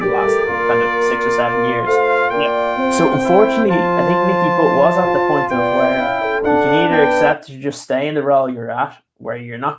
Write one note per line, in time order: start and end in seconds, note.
0.00 0.24 G3
0.00 0.46 G4
0.00 1.85 A#4
0.00 1.83 D5
0.24 0.47 A3
0.46 1.85 A#3
0.46 3.21 F4
1.85 2.30 A3
1.85 2.31 C5
1.85 2.30 F5
2.30 2.76 A#3
2.30 2.77 D5
2.30 3.67 G5
2.76 3.67 C4
2.76 5.52 C5
3.23 3.68 E4
3.67 5.04 F3
3.67 5.97 F4
3.67 5.50 A5
5.05 5.51 F4
5.50 5.96 B3
5.50 5.98 D5
5.50 6.41 G5
5.96 6.42 C#4
5.96 6.42 E4
5.96 6.21 F5
6.21 6.87 A4
6.43 6.89 D4
6.43 7.33 D4
6.43 6.89 F#5
6.87 7.33 B3
6.87 7.33 B4
6.87 7.33 G5